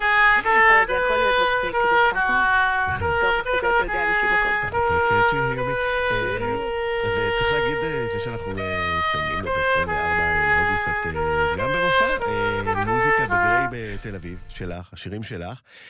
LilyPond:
\new Staff \with { instrumentName = "oboe" } { \time 4/4 \tempo 4 = 140 gis'4 a'4 b'2 | ais'4 fis'2 ais'4 | b'8 ais'8 gis'2 ais'4~ | ais'4 b'2 ais'4~ |
ais'1 | dis''2 c''4 gis'4~ | gis'2 ais'4 c''4~ | c''8 ais'4 a'16 g'16 a'4 f'4 | }